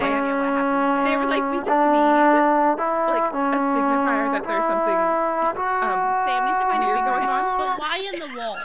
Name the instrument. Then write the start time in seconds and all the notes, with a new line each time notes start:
trombone
0.00 C#4
1.68 D4
2.77 E4
3.32 C#4
4.43 E4
5.56 F#4